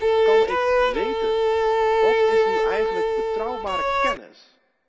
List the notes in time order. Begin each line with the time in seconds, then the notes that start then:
0.00 A4
0.48 B4
0.93 A4
3.66 C#5